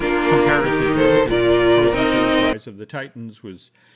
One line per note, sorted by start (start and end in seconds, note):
0.00 0.63 A#3
0.00 0.64 D4
0.00 0.62 F4
0.00 0.96 A#4
0.63 1.26 D#3
0.63 1.28 D#4
0.63 0.96 G4
0.96 1.28 A4
0.96 1.28 C5
1.28 1.92 A#2
1.28 1.92 F4
1.28 2.53 A#4
1.28 1.94 D5
1.92 2.53 C4
1.92 2.53 D#4
1.92 2.53 D#5